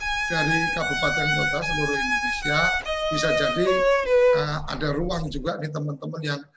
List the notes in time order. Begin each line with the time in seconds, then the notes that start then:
0.00 G#5
0.80 F#5
1.61 G#5
2.41 F#5
2.85 D#5
3.66 C#5
4.05 B4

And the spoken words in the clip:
dari kabupaten kota seluruh Indonesia bisa jadi uh, ada ruang juga nih teman-teman yang